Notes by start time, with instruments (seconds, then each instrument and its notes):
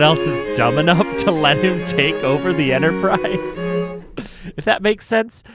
0.00 cello C#3, viola F4, violin G#4 C#5
0.43 cello G#3, viola D#4, violin C5
0.88 cello A#3, viola C#4, violin F4 A#4
1.13 violin G4
1.35 cello G#3, viola D#4, violin G#4 C5
1.56 cello F#3
1.77 cello F3, viola G#3, violin C#5
2.00 cello D#3
2.20 cello C#3, viola C#4, violin F#4
2.43 violin F4
2.65 cello F#3, violin F#4 A#4
3.09 cello D#3, viola F#3, violin B4
3.53 cello F3, viola G#3, violin G#4 C#5